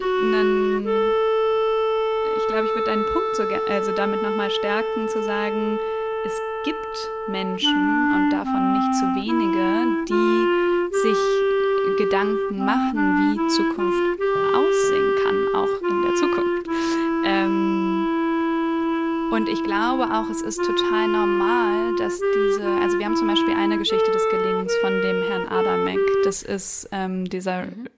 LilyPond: \new Staff \with { instrumentName = "clarinet" } { \time 4/4 \tempo 4 = 73 fis'4 a'2.~ | a'1~ | a'4~ a'16 d'4 c'4 e'8.~ | e'16 f'4 g'2 c'8 d'16~ |
d'16 e'8 f'8 g'2 f'8.~ | f'16 e'2.~ e'8.~ | e'4 f'2 g'8 f'8 | e'4 a'4 ais'4 a'8 g'8 | }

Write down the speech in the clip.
einen, ich glaube, ich würde deinen Punkt so, also damit nochmal stärken, zu sagen, es gibt Menschen und davon nicht zu wenige, die sich Gedanken machen, wie Zukunft aussehen kann, auch in der Zukunft. Ähm, und ich glaube auch, es ist total normal, dass diese, also wir haben zum Beispiel eine Geschichte des Gelingens von dem Herrn Adamek. Das ist ähm, dieser, mhm.